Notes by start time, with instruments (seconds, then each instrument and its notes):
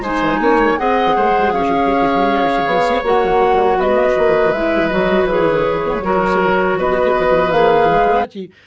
0.00 bassoon G#3, clarinet D#4, oboe C5, flute G#5
0.40 bassoon A#3, oboe C#5
0.77 bassoon C4, clarinet G#4, oboe D#5, flute F#5
1.15 bassoon G#3, oboe C5
1.52 bassoon C#4, oboe C#5, flute F5
2.66 bassoon B3
3.03 bassoon A#3, clarinet F#4, flute F#5
3.77 bassoon B3, oboe B4, flute D#5
4.17 bassoon A#3
4.52 bassoon G#3, clarinet E4, flute E5
4.88 bassoon F#3, clarinet F#4, flute D#5
5.24 bassoon E3, clarinet G#4
5.31 flute C#5
6.04 bassoon F#3, clarinet F#4, oboe A#4
6.77 bassoon B3, oboe B4, flute D#5
7.51 bassoon A#3, clarinet G#4, flute F5
7.90 bassoon G#3